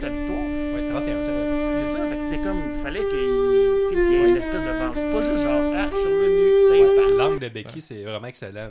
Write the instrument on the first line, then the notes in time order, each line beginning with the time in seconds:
viola
0.00 D4
2.96 G4
3.93 F4
4.39 D#4
4.94 D4
5.91 G4